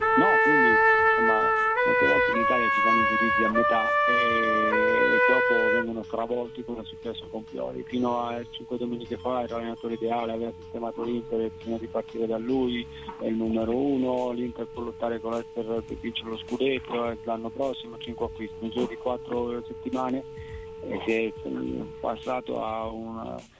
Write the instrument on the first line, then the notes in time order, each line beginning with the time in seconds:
trumpet
0.01 A4
1.75 B4
2.33 C#5
3.53 D5
4.71 B4
5.86 A4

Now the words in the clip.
No, quindi insomma molte volte in Italia si fanno i giudizi a metà e, e dopo vengono stravolti come è successo con Pioli. Fino a 5 domeniche fa era l'allenatore ideale, aveva sistemato l'Inter, bisogna ripartire da lui, è il numero uno, l'Inter può lottare con per, per vincere lo scudetto l'anno prossimo, 5 acquisti, nel giro di 4 settimane e si è passato a una